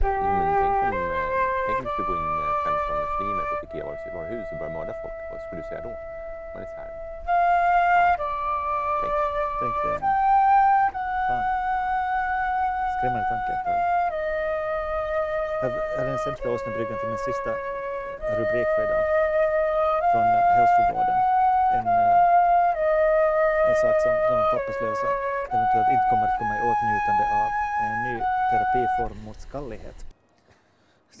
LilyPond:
\new Staff \with { instrumentName = "flute" } { \time 4/4 \tempo 4 = 66 g'4 c''4 d''2 | e''1 | f''4 d''2 g''4 | fis''2. f''8 dis''8~ |
dis''2 cis''2 | dis''2 f''4 fis''4 | f''4 dis''2 cis''4 | fis''4 gis''2 fis''4 | }